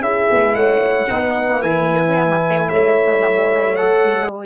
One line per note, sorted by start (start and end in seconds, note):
0.00 0.27 C#4
0.00 1.09 E4
0.00 0.55 G#4
0.00 0.54 E5
0.30 0.55 B3
0.54 1.08 A3
0.54 1.09 C#5
0.54 1.62 F#5
1.09 1.61 B3
1.09 1.61 D#4
1.09 2.69 B4
1.61 2.69 E3
1.61 3.76 E4
1.61 2.69 G#5
2.69 4.29 A3
2.69 4.29 C#5
2.69 3.75 E5
3.75 4.29 A4
3.75 4.29 F#5